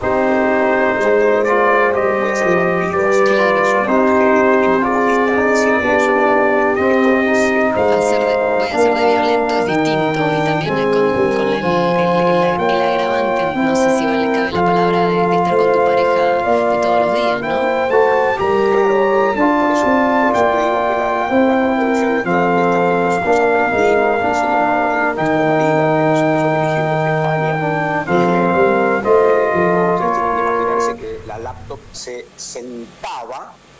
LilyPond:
<<
  \new Staff \with { instrumentName = "trumpet" } { \time 4/4 \tempo 4 = 62 c''4. d''8 dis''4 d''4 | c''4 d''2 dis''4 | f''2 g''4 gis''4~ | gis''4 g''2 f''4~ |
f''2 g''8 a''8 ais''4 | a''4 g''2 f''4~ | f''2 g''2~ | g''4 f''4 dis''4 cis''4 | }
  \new Staff \with { instrumentName = "horn" } { \time 4/4 g'4 c''2 b'4 | g'4 gis'4 g'2 | c''4 ais'2 gis'8 ais'8 | c''4 cis''4 c''8 ais'8 a'4 |
c''4 d''4 c''4 ais'8 cis''8 | d''2 c''8 ais'8 a'4 | ais'1~ | ais'4 a'8 ais'8 c''8 a'8 ais'4 | }
  \new Staff \with { instrumentName = "trombone" } { \time 4/4 dis'4. f'8 g'4. f'8 | dis'4 f'8 dis'8 d'4 c'8 dis'8~ | dis'4 d'4 dis'8 d'8 c'4 | f'2 e'4 f'4~ |
f'2 e'8 fis'8 g'4 | f'2 e'4 c'4 | d'8 dis'8 d'4 dis'2~ | dis'8 d'8 c'4 f'2 | }
  \new Staff \with { instrumentName = "tuba" } { \time 4/4 c'4 gis4 g8 f8 g4 | c'2 b4 c'4 | gis4 ais4 dis4 gis8 g8 | f4 ais4 c'4 f4 |
a4 ais4. a8 g4 | d'8 c'8 ais4 c'4 f4 | ais8 gis8 ais4 dis2~ | dis4 f8 g8 a8 f8 ais4 | }
>>